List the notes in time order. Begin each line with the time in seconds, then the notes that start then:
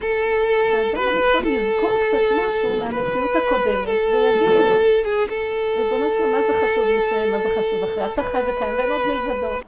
0.01 A4
0.94 B4
1.43 A4
2.91 B4
3.86 A4
5.04 G#4
5.29 A4
8.18 B4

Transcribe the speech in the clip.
שהאדם הראשון יזכור קצת משהו מהמציאות הקודמת ויגיד, ריבונו שלו, מה זה חשוב לפני, מה זה חשוב אחרי? אתה חי וקיים ואין עוד מלבדו,